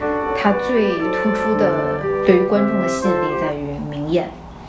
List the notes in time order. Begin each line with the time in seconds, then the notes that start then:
0.00 D4 F#4 A4 D5
0.27 C#4
0.49 B3 B4
0.74 G4
1.00 F#3 A4 C5
1.52 D3
2.01 G3 G4 B4
2.52 C4 C5 E5
3.01 F4 A4 C5
3.30 G4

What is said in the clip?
它最突出的对于观众的吸引力在于明艳。